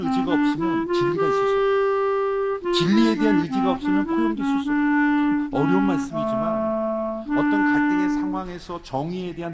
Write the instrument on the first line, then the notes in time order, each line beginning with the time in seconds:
clarinet
0.00 C4
0.26 D4
0.56 E4
0.86 F4
1.15 G4
2.61 F4
2.88 E4
3.15 D4
3.48 C4
3.80 D4
4.04 E4
4.34 C#4
4.63 D4
5.49 C#4
6.09 A3
7.26 D4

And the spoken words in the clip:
의지가 없으면 진리가 있을 수 없다. 진리에 대한 의지가 없으면 포용도 있을 수 없다. 참 어려운 말씀이지만 어떤 갈등의 상황에서 정의에 대한